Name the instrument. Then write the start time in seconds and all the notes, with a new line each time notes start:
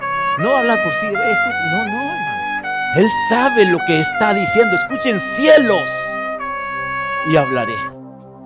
trumpet
0.00 C#5
0.38 D#5
1.13 F5
1.50 F#5
1.87 G#5
2.63 F#5
3.02 A#5
3.38 G#5
3.77 F#5
4.13 F5
4.89 D#5
6.39 C#5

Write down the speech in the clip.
No hablar por sí, escuchen. No, no, hermanos. Él sabe lo que está diciendo. Escuchen cielos y hablaré.